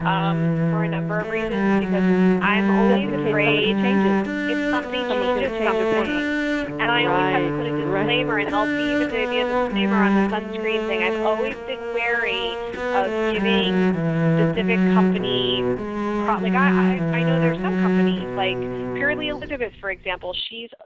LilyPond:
\new Staff \with { instrumentName = "cello" } { \time 4/4 \tempo 4 = 99 e2 a8 g8 fis4 | g4 d4 g4 d'4 | b4 a4 d'4 d4~ | d2 d'4 b4 |
g4 a2 ais4~ | ais4 b8 a8 g8 fis8 e4 | fis4 b,4 gis4 fis4 | e4 fis4 b,2 | }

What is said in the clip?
um, for a number of reasons because I'm always just in case somebody afraid changes if somebody someone's changes change something. And I always have to put a right. disclaimer, and there'll be even to be a disclaimer on the sunscreen thing. I've always been wary of giving specific company pro like I, I I know there's some companies like Purely Elizabeth for example she's